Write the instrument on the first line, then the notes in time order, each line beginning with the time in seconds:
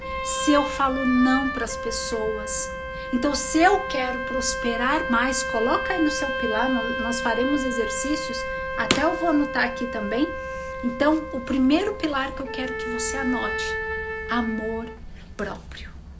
oboe
0.00 C5
0.82 D5
1.67 C5
12.45 A4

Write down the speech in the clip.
se eu falo não para as pessoas. Então, se eu quero prosperar mais, coloca aí no seu pilar, nós faremos exercícios, até eu vou anotar aqui também. Então, o primeiro pilar que eu quero que você anote, amor próprio.